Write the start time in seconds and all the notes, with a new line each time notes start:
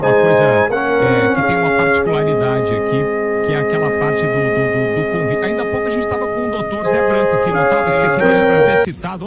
0.00 G#3 D#4 C5 G#5
0.69 A#3 C#4 A#4 F#5
1.03 C4
1.35 C#4 G#4 F5
2.06 G#3 C4 D#5
6.82 G#4 C5
7.50 C#4 C#5 F5
8.19 C4 A#4 G5
8.57 A#3